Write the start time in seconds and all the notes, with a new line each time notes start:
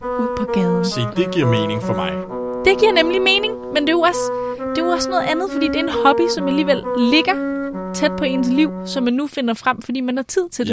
0.01 B3
0.46 A#3
0.89 G#3
1.14 F#3
1.40 E3
1.80 F#3
2.27 B2
4.10 B3
4.57 C4
5.45 C#4
5.91 A#3
6.36 F#3
6.82 B3
7.26 C#4
7.73 F#3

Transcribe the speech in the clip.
ud på gaden. Se, det giver mening for mig. Det giver nemlig mening, men det er jo også, det er jo også noget andet, fordi det er en hobby, som alligevel ligger tæt på ens liv, som man nu finder frem, fordi man har tid til det.